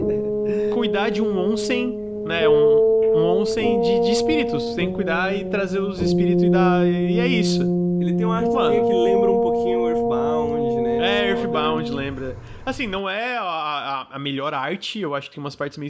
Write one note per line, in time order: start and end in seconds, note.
0.00 2.38 G#3
2.38 3.58 A3
3.62 4.78 A#3
4.78 5.98 F#3
5.98 8.38 F3
8.38 11.98 A#3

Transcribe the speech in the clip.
Cuidar de um onsen, né? Um, um onsen de, de espíritos. Tem que cuidar e trazer os espíritos e dar. E é isso. Ele tem uma artezinha Mano, que lembra um pouquinho Earthbound, né? É, Earthbound lembra. Assim, não é a, a, a, melhor arte, eu acho que tem umas partes meio